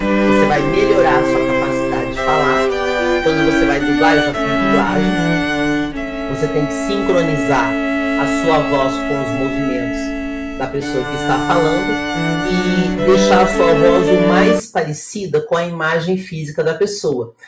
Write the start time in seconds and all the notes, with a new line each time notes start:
0.00 G3 D4 G4 B4
0.53 C3 E4 C5
2.15 C4 G4 C5 E5
2.68 B3 D5 G5
2.99 F4
3.23 C#4 E4 A4
3.78 D4 F#5
4.33 A3 C#4 E5
4.58 G3
4.84 F#3 D4 F#5
5.14 E3
5.42 D3
5.91 A3 C#4 E5
10.80 D3 D4 F#5
12.14 E3
12.46 F#3
12.96 G3 B4 E5
13.51 A3 C#4 A4
14.04 F#3 D4 D5